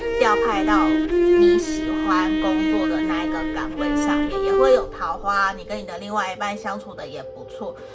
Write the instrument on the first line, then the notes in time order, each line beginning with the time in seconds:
viola
0.00 A#4
0.52 D#4
1.10 F4
1.62 D#4
3.76 D4
4.31 G4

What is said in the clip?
调派到。你喜欢工作的那一个岗位上面也会有桃花，你跟你的另外一半相处的也不错。